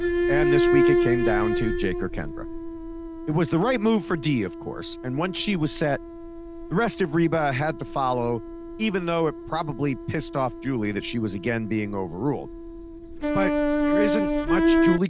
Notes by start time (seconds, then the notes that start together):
0.00 F4
2.07 E4
13.21 D4
14.47 E4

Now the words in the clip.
And this week it came down to Jake or Kendra. It was the right move for Dee, of course. And once she was set, the rest of Reba had to follow, even though it probably pissed off Julie that she was again being overruled. But there isn't much Julie